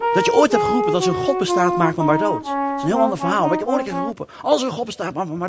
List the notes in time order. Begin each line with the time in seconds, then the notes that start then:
0.00 A#4
0.49 G#4
0.97 F#4
1.45 F4
1.95 D#4
2.41 C#4
2.90 C4
3.16 C#4
3.38 D#4
3.63 C4
3.87 C#4